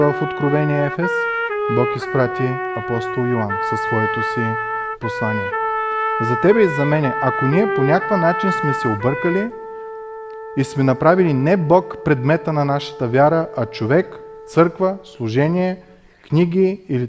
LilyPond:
\new Staff \with { instrumentName = "trumpet" } { \time 4/4 \tempo 4 = 120 fis'2 ais'4 gis'4 | fis'2. a'4~ | a'2 b'4 a'4~ | a'4 b'4 a'4 g'4 |
a'2 b'4 a'4~ | a'1~ | a'1~ | a'1 | }